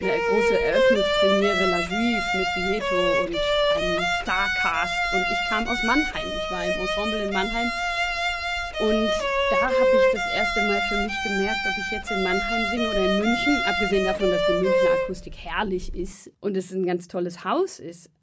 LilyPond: \new Staff \with { instrumentName = "violin" } { \time 4/4 \tempo 4 = 127 ais'4. c''8 d''4 e''4 | f''2 cis''4 d''4 | dis''8 f''8 fis''4 f''2 | fis''4 dis''2~ dis''8 f''8~ |
f''2~ f''8 dis''4 cis''8~ | cis''8 c''4 f''2 g''8~ | g''4. f''4. dis''4 | f''4. dis''8 d''4 c''4 | }